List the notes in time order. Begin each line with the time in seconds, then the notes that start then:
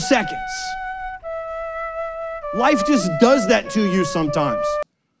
0.00 F#5
1.22 E5
2.41 D5
2.99 E5
3.64 C#5
4.26 D5